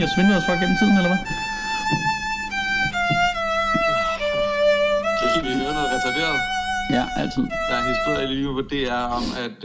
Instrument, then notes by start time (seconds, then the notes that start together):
violin
0.00 G5
1.25 A5
2.50 G5
2.92 F5
3.34 E5
4.19 D5
5.03 E5
5.42 F#5
7.49 E5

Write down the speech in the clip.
har svindlet os for gennem tiden, eller hvad? Hvis vi hører noget retarderet. Ja, altid. Der er historie lige nu på DR om, at